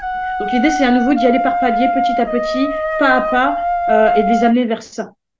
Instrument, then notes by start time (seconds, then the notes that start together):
flute
0.00 F#5
1.14 F5
2.25 D#5
3.41 F5